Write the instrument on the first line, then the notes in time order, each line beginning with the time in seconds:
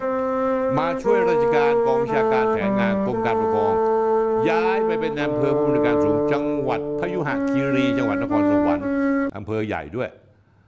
bassoon
0.00 C4
1.03 A#3
2.06 A3
2.59 G3
3.10 A3
5.16 D3
7.25 C#4
8.28 D4
8.79 C#4